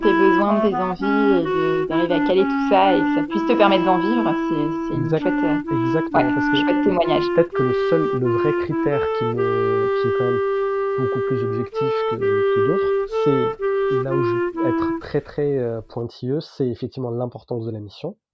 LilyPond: \new Staff \with { instrumentName = "clarinet" } { \time 4/4 \tempo 4 = 128 e'4 a8 b8 cis'4 fis'4 | e'8 d'8 cis'4 d'4 e'4~ | e'2. d'4 | e'4 d'2 f'4 |
g'4. f'4 e'8 a'4 | g'1~ | g'4 a'4 g'2 | a'4 g'4 f'4 e'4 | }